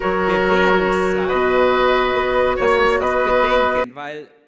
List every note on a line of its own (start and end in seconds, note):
0.00 1.31 F#3
0.00 3.84 F#4
0.00 1.28 A#4
0.00 1.28 C#5
1.28 2.14 B2
1.28 2.56 B4
1.28 2.56 D#5
2.14 2.56 B3
2.56 3.00 A#3
2.56 2.99 C#5
2.56 3.00 C#5
3.00 3.84 B3
3.00 3.84 B4
3.00 3.84 D#5